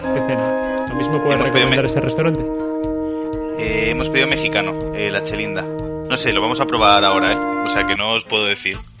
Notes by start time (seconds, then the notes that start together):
0.00 C4 D#4 C5 G#5
0.90 D4 F4 A#4
1.77 D#4 G5
3.54 D#3
6.19 D#4
7.07 D4 F4 F5